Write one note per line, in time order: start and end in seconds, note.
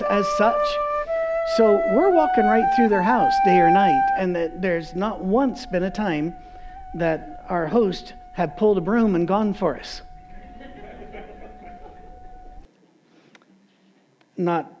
0.00 1.05 D5
1.06 2.11 E5
2.11 2.61 F#5
2.61 2.87 G5
2.90 3.17 A5
3.17 4.20 G5
4.20 12.62 F#5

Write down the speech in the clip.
as such. So we're walking right through their house day or night, and that there's not once been a time that our host had pulled a broom and gone for us. not